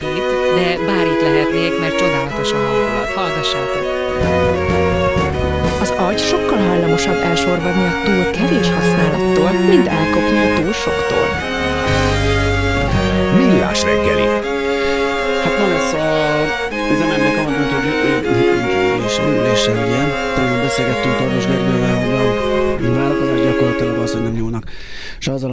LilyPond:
<<
  \new Staff \with { instrumentName = "violin" } { \time 4/4 \tempo 4 = 79 dis''4 b'4 cis''4 e''4~ | e''4 dis''4 cis''4 dis''4~ | dis''4 f''4 fis''4 gis''4 | ais''4 gis''4 fis''2 |
f''4 dis''2 f''4~ | f''4 fis''4 gis''4 fis''4 | f''4 dis''4 f''2 | dis''2 cis''2 | }
  \new Staff \with { instrumentName = "violin" } { \time 4/4 b'4 gis'4. ais'8 b'4 | cis''4. b'8 ais'8 cis''8 b'4 | gis'2 ais'4 cis''4~ | cis''4 c''4 cis''4 dis''4~ |
dis''8 cis''4. c''4 cis''4~ | cis''2 c''4 ais'4 | gis'8 ais'8 c''4 cis''2~ | cis''4 c''4 gis'2 | }
  \new Staff \with { instrumentName = "viola" } { \time 4/4 fis'4 e'2 gis'4 | fis'1 | dis'4 cis'2 gis'4 | fis'8 f'8 dis'4 ais'4 gis'4~ |
gis'4 ais'4 gis'2~ | gis'4 ais'4 dis'4 cis'8 dis'8 | f'8 fis'8 gis'2 ais'4~ | ais'4 gis'8 fis'8 e'2 | }
  \new Staff \with { instrumentName = "cello" } { \time 4/4 b4 e'4 cis'4 gis4 | ais4 b4 ais4 b4 | c'4 cis'4 ais4 f4 | fis4 gis4 ais4 c'4 |
cis'4 fis4 gis4 cis'4 | c'4 ais4 gis4 ais8 c'8 | cis'4 gis4 cis'8 c'8 ais8 gis8 | fis4 gis4 cis'2 | }
>>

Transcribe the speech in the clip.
itt, de bár itt lehetnék, mert csodálatos a hangulat. Hallgassátok! Az agy sokkal hajlamosabb elsorvadni a túl kevés használattól, mint elkopni a túl soktól. Millás reggeli. Hát ma lesz a az MNB kamat döntő gyűlése, ülése, ugye? Tegnap beszélgettünk Tardos Gergővel, hogy a várakozás gyakorlatilag az, hogy nem nyúlnak se azzal